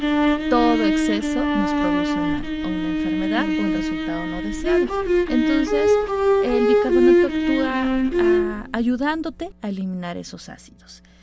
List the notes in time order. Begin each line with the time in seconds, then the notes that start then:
0.00 D4
0.39 D#4
1.20 D4
2.42 D#4
4.64 F4
4.88 G4
5.06 F4
5.27 D#4
5.66 G#4
6.07 G4
6.48 G#4
6.88 F4
7.28 D#4
7.70 C4
8.11 F4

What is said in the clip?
todo exceso nos produce un mal o una enfermedad o el resultado no deseado. Entonces, el bicarbonato actúa ayudándote a eliminar esos ácidos.